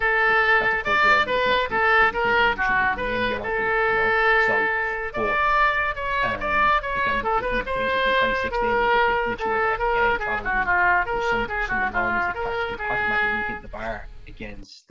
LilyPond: \new Staff \with { instrumentName = "oboe" } { \time 4/4 \tempo 4 = 141 a'2 d''4 b'4 | a'4 ais'4 fis'4 b'4 | a'1 | d''2 cis''4 d''4 |
cis''4 a'8 b'8 c''2 | ais'2 a'4 ais'4 | gis'8 fis'8 f'4 ais'4 gis'8 fis'8 | f'4 ais'4 gis'2 | }